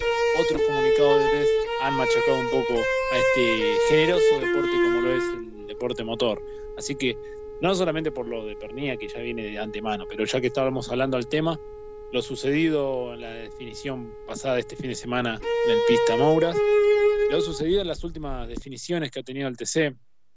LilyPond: \new Staff \with { instrumentName = "violin" } { \time 4/4 \tempo 4 = 109 ais'4 a'2 ais'4~ | ais'4 c''4. ais'4 a'8 | f'2 gis'2~ | gis'1~ |
gis'1~ | gis'1~ | gis'1 | ais'2 gis'2 | }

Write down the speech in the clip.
otros comunicadores han machacado un poco a este generoso deporte como lo es el deporte motor. Así que no solamente por lo de Pernía, que ya viene de antemano, pero ya que estábamos hablando al tema, lo sucedido en la definición pasada este fin de semana en el Pista Mouras, lo sucedido en las últimas definiciones que ha tenido el TC,